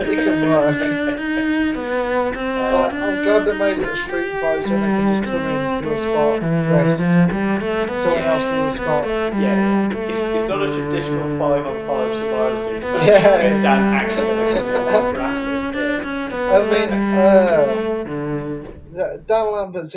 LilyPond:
\new Staff \with { instrumentName = "cello" } { \time 4/4 \tempo 4 = 103 dis'4 d'4 dis'4 b4 | c'4 d'4 dis'8 f'8 g'4 | g4 c'4 a4 e4 | f8 g8 a8 b8 c'4 b8 a8 |
g4 a4 d2 | a2 b8 a8 g4 | a4 b4 cis'4 d'8 cis'8 | b8 a8 g4 a4 d4 | }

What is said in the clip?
It can work. Um, Like, I'm glad they made it a street fight so they can just come in, do a spot, rest. Someone Yeah, else does a spot. Yeah, yeah. It's it's not a traditional five on five Survivor Series match Yeah. Dan's actually going to come in for grappling. Yeah, I mean, uh, Dan Lambert's